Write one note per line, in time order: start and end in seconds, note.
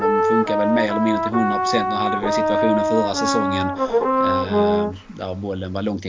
0.00 0.45 A4
0.46 0.88 D#4
0.88 1.32 E4
1.32 2.22 F#4
2.24 3.13 D#4
3.13 3.77 C#4
3.77 3.88 C4
3.90 4.01 A#3
4.03 4.47 C4
4.48 4.92 G#3